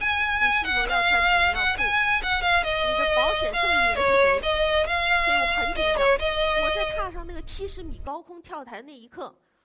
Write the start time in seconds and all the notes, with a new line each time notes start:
0.00 G#5
0.64 F#5
0.89 F5
1.54 F#5
1.77 G#5
2.22 F#5
2.42 F5
2.63 D#5
3.53 F5
3.95 C#5
4.42 D#5
4.86 F5
5.76 D#5
5.96 C#5
6.19 D#5